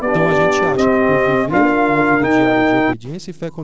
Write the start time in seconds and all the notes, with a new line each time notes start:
0.00 B3 D4 G4 D5
0.76 C4 D#5
1.49 D4 F4 A#4 F5
2.21 D#4 G5